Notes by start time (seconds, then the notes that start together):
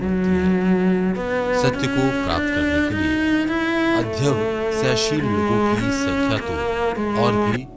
0.00 F#3
1.15 B3
1.73 C#4
2.34 D4
2.91 D#4
3.48 E4
4.03 A3
5.20 G#3
5.79 C#4
6.39 A#3
6.96 G#3